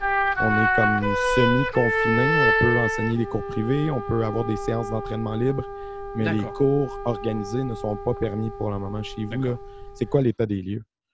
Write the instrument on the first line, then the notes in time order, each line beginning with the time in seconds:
oboe
0.00 G4
0.35 F#4
1.01 B4
1.73 A4
3.14 G4